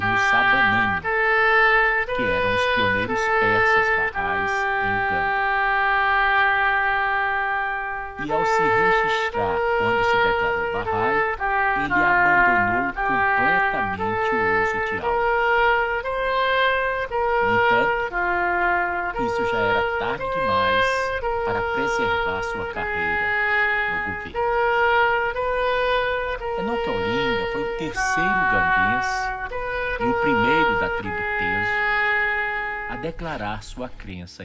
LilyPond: \new Staff \with { instrumentName = "oboe" } { \time 4/4 \tempo 4 = 58 g'4 a'4 b'4 a'4 | g'1 | a'4 ais'4. a'8 g'8 f'8~ | f'8 g'4 a'4 ais'4 c''8~ |
c''8 ais'4 f'4 ais'4 c''8~ | c''8 ais'4. gis'4. ais'8~ | ais'8 b'4 ais'4. fis'4~ | fis'8 b'8 ais'4 gis'2 | }